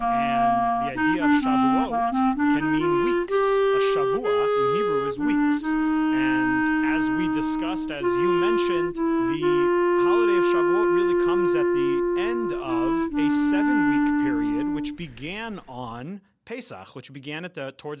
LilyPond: \new Staff \with { instrumentName = "clarinet" } { \time 4/4 \tempo 4 = 128 ais2 dis'8 d'8 c'4 | ais8 c'8 d'8 dis'8 f'4 g'4~ | g'4 gis'2 d'4 | dis'1~ |
dis'4 f'2 e'4 | f'1~ | f'2. e'4 | d'1 | }